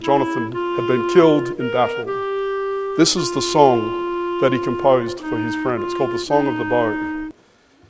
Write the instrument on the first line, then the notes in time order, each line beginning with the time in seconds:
clarinet
0.00 E4
0.51 F4
1.56 A#4
2.05 G4
3.14 F4
5.19 D#4
5.73 F4
6.26 D#4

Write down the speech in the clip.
Jonathan had been killed in battle, this is the song that he composed for his friend. It's called the Song of the Bow.